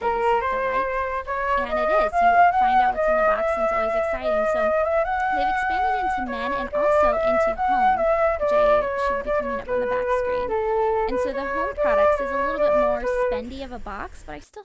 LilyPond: \new Staff \with { instrumentName = "flute" } { \time 4/4 \tempo 4 = 143 ais'4 c''2 cis''4 | dis''4 f''4 fis''4 dis''4 | e''2 dis''4. e''8 | fis''2. cis''4 |
d''4 e''4 fis''4 e''4 | d''4 cis''4 d''8 cis''8 b'4~ | b'4 a'4. b'8 cis''4 | d''4 cis''4 d''4 b'4 | }